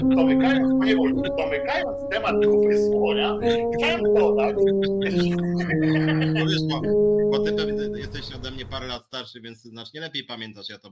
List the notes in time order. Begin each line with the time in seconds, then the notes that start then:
0.00 C4
1.15 C#4
2.27 G#3
3.41 A#3
3.97 G#3
4.55 G3
5.11 F3
5.67 D#3
6.82 G#3